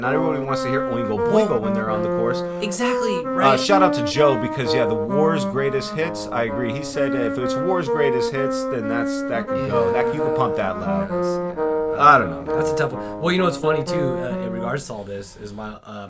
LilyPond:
\new Staff \with { instrumentName = "bassoon" } { \time 4/4 \tempo 4 = 130 c4 c'4. ais8 gis8 g8 | f2 b4 c'4 | d'4 dis'4 dis4 g4 | gis4 gis,4 cis4 cis'4 |
c'4 ais4 c'4 cis'4~ | cis'16 gis16 c'8 ais4 dis4 gis8 g8 | f4 dis4 cis4 dis4 | gis,4 cis8 dis8 f4 fis4 | }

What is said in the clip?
Not everybody wants to hear Oingo Boingo Well, when they're on the course. exactly right. Uh, shout out to Joe because yeah, the War's greatest hits. I agree. He said if it's War's greatest hits, then that's that could go. That you could pump that loud. Yes, yeah. I don't know, man. That's a tough one. Well, you know what's funny too, uh, in regards to all this, is my uh,